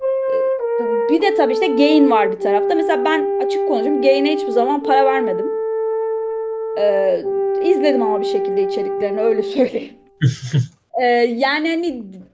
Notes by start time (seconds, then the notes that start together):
0.00 C5
0.59 A#4
1.21 A4
2.38 G4
4.81 A4
7.21 G4